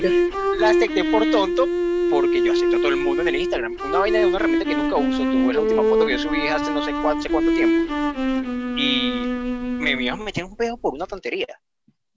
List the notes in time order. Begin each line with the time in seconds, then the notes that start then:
0.00 F4
0.33 G4
0.57 F4
0.88 D#4
1.43 F4
3.78 G4
4.06 F4
4.39 E4
4.64 D4
4.96 C4
5.53 A3
6.09 D4
7.29 E4
7.88 D4
8.14 C4
8.44 B3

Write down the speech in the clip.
que- la acepté por tonto porque yo acepto a todo el mundo en el Instagram. Una vaina, una herramienta que nunca uso, tú ves la última foto que yo subí hace no sé cuánto, hace cuánto tiempo y me, ibas a meter un pedo por una tontería.